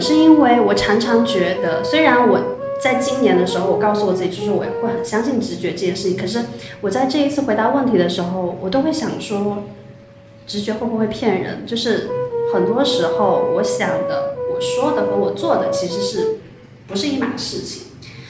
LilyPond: \new Staff \with { instrumentName = "horn" } { \time 4/4 \tempo 4 = 117 b'2 cis''4 b'4~ | b'4 cis''4. b'16 ais'16 gis'4 | fis'8 gis'8 ais'4 cis''2~ | cis''1~ |
cis''1~ | cis''2.~ cis''8 b'8 | ais'4 b'2 cis''4 | b'2 cis''4 b'8 a'8 | }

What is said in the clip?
是因为我常常觉得，虽然我在今年的时候，我告诉我自己，就是我会很相信直觉这件事情。可是我在这一次回答问题的时候，我都会想说，直觉会不会骗人？就是很多时候我想的、我说的和我做的其实是不是一码事情。